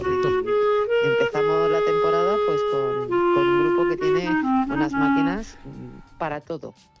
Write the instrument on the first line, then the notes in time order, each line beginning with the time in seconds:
clarinet
0.00 F#4
0.43 G#4
0.86 A#4
1.32 G#4
3.08 F4
3.97 F#4
4.22 D#4
4.42 C4
4.66 C#4
4.74 D#4
4.89 C#4